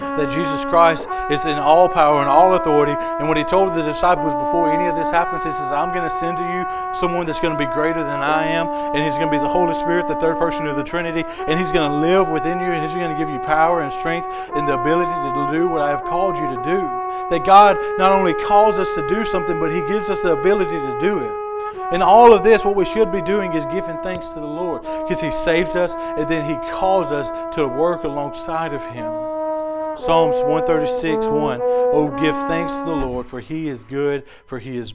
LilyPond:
\new Staff \with { instrumentName = "trombone" } { \time 4/4 \tempo 4 = 58 cis'4 fis'4 e'2 | d'4 fis'2 e'4 | d'2~ d'8 e'8 fis'4~ | fis'2 f'4 fis'8 f'8 |
fis'4 gis'2.~ | gis'4 fis'4 e'2 | dis'4 e'2. | dis'4 b4 a8 b8 cis'4 | }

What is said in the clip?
That Jesus Christ is in all power and all authority. And what he told the disciples before any of this happens, he says, I'm going to send to you someone that's going to be greater than I am, and he's going to be the Holy Spirit, the third person of the Trinity, and he's going to live within you, and he's going to give you power and strength and the ability to do what I have called you to do. That God not only calls us to do something, but he gives us the ability to do it. In all of this, what we should be doing is giving thanks to the Lord because He saves us and then He calls us to work alongside of Him. Psalms 136 1 Oh, give thanks to the Lord, for He is good, for His